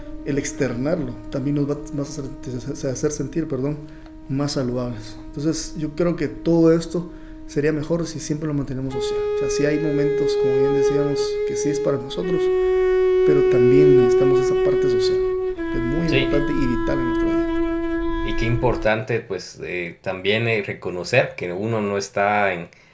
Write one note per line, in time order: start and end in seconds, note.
0.00 8.89 D#4
8.90 12.22 G#4
12.22 15.55 F#4
15.55 18.87 E4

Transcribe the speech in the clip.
El externarlo también nos va, a hacer sentir, perdón, más saludables. Entonces yo creo que todo esto sería mejor si siempre lo mantenemos social. O sea, si hay momentos, como bien decíamos, que sí es para nosotros, pero también necesitamos esa parte social, que es muy importante y vital en nuestra vida. Y qué importante, pues, eh, también eh, reconocer que uno no está en,